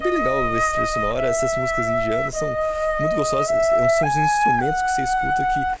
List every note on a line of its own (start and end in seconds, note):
0.00 1.14 D#5
1.16 2.32 E5
2.32 3.46 D#5
3.46 4.02 E5
4.02 4.60 G#5
4.60 5.75 F#5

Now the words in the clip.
bem legal ver essa trilha sonora. Essas músicas indianas são muito gostosas. É são os instrumentos que você escuta que